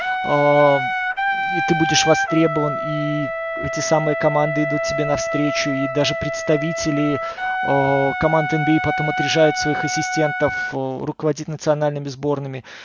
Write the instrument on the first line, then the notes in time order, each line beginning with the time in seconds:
trumpet
0.00 F#5
1.16 G5
2.27 E5
7.36 F#5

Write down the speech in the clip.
а, и ты будешь востребован, и эти самые команды идут тебе навстречу, и даже представители команд NBA потом отряжают своих ассистентов руководить национальными сборными.